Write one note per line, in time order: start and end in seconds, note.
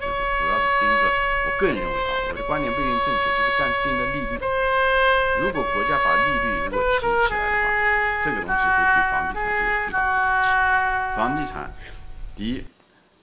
0.00 1.75 C#5
1.75 2.33 C5
2.35 4.39 C#5
4.40 5.53 C5
5.53 6.70 C#5
6.71 7.00 B4
7.01 7.29 A#4
7.29 8.46 G#4
8.47 9.34 F#4
9.34 9.91 G#4
9.91 11.66 F#4